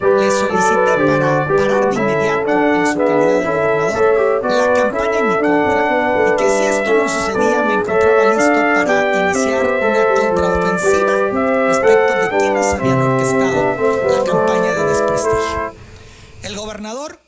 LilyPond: <<
  \new Staff \with { instrumentName = "trumpet" } { \time 4/4 \tempo 4 = 122 d''1 | e''4 fis''4 e''2~ | e''4 d''4 e''4 fis''4~ | fis''4 e''2 d''4 |
e''4 f''4 g''4 e''4~ | e''4 d''2 e''4 | fis''4 g''8 f''8 e''2~ | e''4 d''2 c''4 | }
  \new Staff \with { instrumentName = "horn" } { \time 4/4 b'4 a'8 b'8 c''4 b'4 | a'2 gis'4 a'4 | cis''4 b'4 a'2 | b'2 a'4. gis'8 |
cis''4 d''2 c''4~ | c''2 b'4 c''4~ | c''4 b'4 g'2 | c''2 b'4 a'4 | }
  \new Staff \with { instrumentName = "trombone" } { \time 4/4 g'4 a'4 g'8 fis'8 g'8 fis'8 | e'4 d'4 b4 e'4 | a'8 g'8 fis'4 e'4 d'4~ | d'2 cis'4 d'4 |
a'2 g'2 | a'2 g'2 | a'4 d'4 c'4. d'8 | c'8 b8 a4 e'2 | }
  \new Staff \with { instrumentName = "tuba" } { \time 4/4 g4 fis4 d4 g4 | cis'4 d'2 cis'4 | a4 b4 cis'4 d'8 cis'8 | b8 a8 g4 a4 b4 |
a4 d'4 b4 c'8 b8 | a8 g8 f4 g4 c'4 | a4 g4 c4 c'8 b8 | a8 g8 fis4 gis4 a4 | }
>>